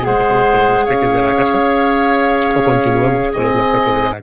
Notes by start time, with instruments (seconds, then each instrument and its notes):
0.00 bassoon G#3, clarinet G#4, oboe C5, flute F#5
0.85 bassoon C#4, oboe C#5, flute F5
3.32 bassoon C4, oboe D#5, flute G#5